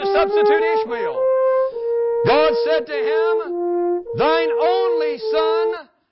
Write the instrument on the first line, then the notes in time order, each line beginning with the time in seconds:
horn
0.00 G4
0.29 G#4
0.57 A4
0.88 A#4
1.13 C5
1.72 A#4
2.90 A4
3.44 F4
4.05 A#4
5.19 A4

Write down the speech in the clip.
to substitute Ishmael. God said to him, Thine only son,